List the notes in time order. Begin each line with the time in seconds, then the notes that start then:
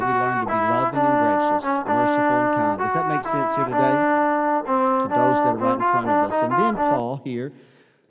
0.00 F#4
0.48 E4
0.94 D4
1.62 C#4
1.87 D4
2.78 F#4
3.24 E4
3.71 D4
4.66 C4
5.09 D4
5.59 C4
5.79 F4
6.05 D4
6.30 D#4
6.50 F4
6.77 D4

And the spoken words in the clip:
We learn to be loving and gracious, merciful and kind. Does that make sense here today? To those that are right in front of us. And then Paul here